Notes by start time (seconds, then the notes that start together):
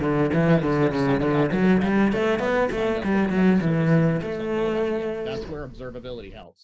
0.00 D3
0.33 E3
0.62 D3
0.91 C#3
1.19 D3
1.52 F#3
1.82 G3
2.12 A3
2.39 B3
2.71 A3
3.04 G3
3.29 F#3
3.61 E3
4.21 A3